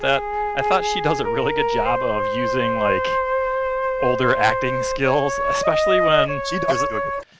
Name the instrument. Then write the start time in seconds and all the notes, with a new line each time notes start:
flute
0.00 G#4
1.23 A#4
1.84 C5
5.03 C#5
5.63 D#5
6.27 C#5